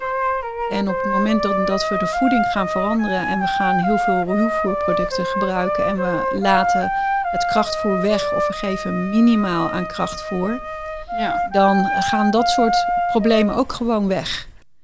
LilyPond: \new Staff \with { instrumentName = "flute" } { \time 4/4 \tempo 4 = 141 c''4 ais'4 c''4 d''4 | dis''4 f''4 dis''4 gis''4 | g''4 f''4 dis''4 d''4 | c''4 d''4 c''4 f''4 |
g''4 f''4 dis''4 d''4 | dis''1~ | dis''2 f''4 g''4~ | g''4 f''2 dis''4 | }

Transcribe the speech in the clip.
En op het moment dat, dat we de voeding gaan veranderen en we gaan heel veel ruwvoerproducten gebruiken en we laten het krachtvoer weg of we geven minimaal aan krachtvoer, Ja. dan gaan dat soort problemen ook gewoon weg.